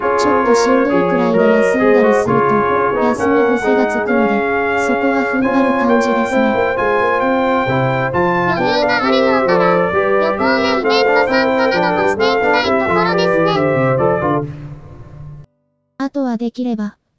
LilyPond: <<
  \new Staff \with { instrumentName = "trumpet" } { \time 4/4 \tempo 4 = 133 cis''2. dis''4~ | dis''4 cis''2 fis''4~ | fis''4 f''2. | gis''4 g''2 gis''4 |
g''2 a''4 g''8 f''8 | e''4 d''2 e''4 | f''4 g''2 f''4 | e''4 d''4 e''4 d''4 | }
  \new Staff \with { instrumentName = "horn" } { \time 4/4 gis'4 ais'8 c''8 cis''2 | c''4 gis'2 ais'4 | gis'1 | cis''2 c''2~ |
c''2. d''4 | c''2 b'4 c''8 b'8 | c''2~ c''8 b'8 a'4 | g'8 a'8 b'4 c''4. b'16 a'16 | }
  \new Staff \with { instrumentName = "trombone" } { \time 4/4 f'2 gis'4 ais'4 | gis'8 fis'8 f'4. dis'8 cis'4 | dis'4 cis'2. | f'2 e'4 f'4~ |
f'4 e'4 f'4 d'4 | g'4 a'4 g'2 | c'8 d'8 e'4 d'4 c'8 d'8 | e'8 f'8 g'2 a'8 f'8 | }
  \new Staff \with { instrumentName = "tuba" } { \time 4/4 cis'8 c'8 ais4 f4 fis4 | gis4 cis4 cis'8 b8 ais4 | gis4 cis'2. | c'4 ais4 c'8 ais8 gis8 ais8 |
c'4 c4 f4 b4 | c'4 f4 g4 c'4 | a4 c'4 f8 g8 a8 b8 | c'8 f4 e8 d8 c8 f8 d8 | }
>>